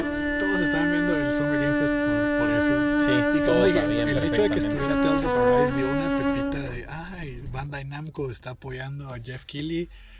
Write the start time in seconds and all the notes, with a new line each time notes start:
0.00 D4
4.78 C#4
5.24 B3
5.69 C#4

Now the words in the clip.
todos estaban viendo el Summer Game Fest por, por eso. Sí, y como dije, el hecho de que estuviera Tales of Arise dio una pepita de, ay, Bandai Namco está apoyando a Jeff Keighley